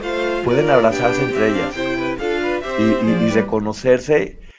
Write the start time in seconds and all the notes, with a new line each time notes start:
0.00 A3 F4 C5 F5
0.46 A#3 A#4 D5
0.88 B3 D4 G4 G5
1.29 C4 E5
1.53 D4 F5
1.71 C3 E4 C5 G5
1.97 B4
2.18 D4 F4 A4 F5
2.41 B4
2.60 C4 G4 C5 E5
3.02 F3 G#4 D5
3.28 G3 G4 B4